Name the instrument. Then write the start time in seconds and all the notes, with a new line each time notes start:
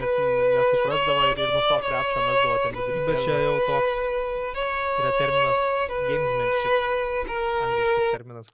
violin
0.00 B4
0.90 C#5
1.36 D5
1.81 C#5
2.74 B4
4.54 C#5
5.88 B4
7.27 A#4